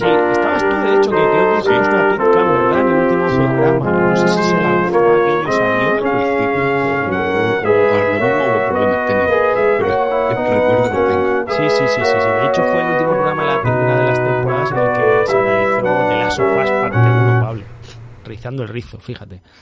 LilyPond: <<
  \new Staff \with { instrumentName = "trumpet" } { \time 4/4 \tempo 4 = 110 ais'2 c''4 ais'4 | a'4 g'2 f'4 | c''4 cis''4 dis''4 f''4~ | f''4 fis''4 e''2 |
dis''4. e''8 fis''2~ | fis''4 e''2 dis''4 | cis''4 b'4. cis''8 d''4 | e''4 fis''4 e''4 fis''4 | }
  \new Staff \with { instrumentName = "horn" } { \time 4/4 f'4 g'4 a'4 g'4 | f'2 e'4 c'4 | f'2 gis'2~ | gis'4 ais'4 b'4 cis''4 |
b'2 cis''4 b'4 | fis'4 b'4 cis''4. b'8~ | b'8 ais'8 fis'2 b'4~ | b'2 ais'8 b'8 fis'4 | }
  \new Staff \with { instrumentName = "trombone" } { \time 4/4 d'2 dis'4 d'4 | c'2~ c'8 ais8 gis4~ | gis4 ais4 c'4 cis'4~ | cis'2 gis'4 fis'4~ |
fis'4 gis'4 fis'8 e'8 dis'4 | cis'4 gis'4 fis'2~ | fis'8 e'8 dis'4. e'8 fis'4 | e'4 d'4 cis'8 b8 cis'4 | }
  \new Staff \with { instrumentName = "tuba" } { \time 4/4 ais4 g4 fis4 g4 | a8 ais8 c'4 c4 f4~ | f4 ais4 gis4 cis'4 | cis4 fis4 gis4 ais4 |
b4 ais8 gis8 ais4 b4 | ais4 gis4 ais4 b4 | fis4 b,2 b8 a8 | g4 fis4 g4 ais,4 | }
>>